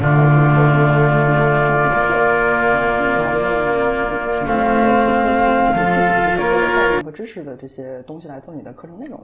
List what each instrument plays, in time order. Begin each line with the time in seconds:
0.00 double bass D3, cello A3, oboe F4, flute D5
1.91 cello A#3, double bass A#3
4.46 double bass A3, cello C4, flute F5
5.74 double bass F3, cello F4, oboe A4
6.36 double bass A#3, oboe A#4, flute C#5